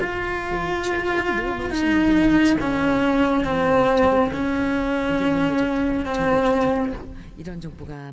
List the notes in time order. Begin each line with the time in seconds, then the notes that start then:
0.00 F4
1.70 D#4
2.60 C#4
3.44 C4
4.32 C#4
6.05 C4